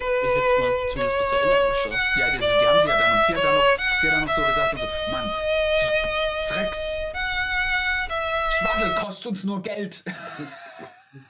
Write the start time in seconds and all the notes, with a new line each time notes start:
0.00 B4
0.96 C#5
1.90 F#5
2.40 D5
2.86 E5
3.35 C#5
3.77 F#5
4.27 E5
4.76 D#5
7.13 F#5
8.09 E5